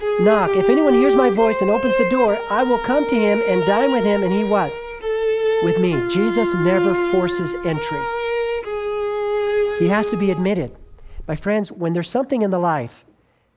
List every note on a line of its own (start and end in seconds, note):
0.00 0.45 G#4
0.45 1.36 G4
1.37 2.27 C5
2.27 5.00 A#4
5.01 5.90 A4
5.90 7.72 F4
7.72 8.63 A#4
8.64 10.45 G#4